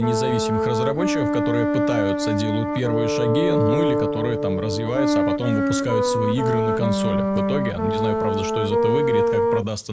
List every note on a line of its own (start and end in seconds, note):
0.00 0.94 A3
0.96 2.81 D4
2.81 4.92 D3
4.93 5.39 D4
5.39 5.86 C#4
5.87 6.34 B3
6.36 6.79 A3
6.79 7.73 G3
7.76 8.68 A3
8.68 9.62 A#3